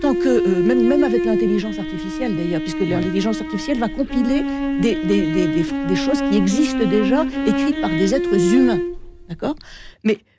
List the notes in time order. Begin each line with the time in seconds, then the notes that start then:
0.00 F4
1.61 D#4
4.09 C#4
4.89 D#4
5.68 C#4
6.49 C4
7.32 C#4
7.71 D#4
8.13 F4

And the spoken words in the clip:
tant que, euh, même, même avec l'intelligence artificielle d'ailleurs, puisque l'intelligence artificielle va compiler des, des, des, des, choses qui existent déjà, écrites par des êtres humains. D'accord? Mais